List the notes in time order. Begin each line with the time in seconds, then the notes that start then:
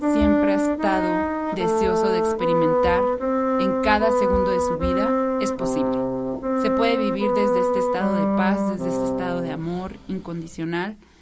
0.00 D4
0.77 D#4
1.58 A3
2.37 B3
3.19 C4
3.97 B3
4.78 C4
5.56 C3
6.41 C4
7.18 B3
7.98 G3
8.76 C3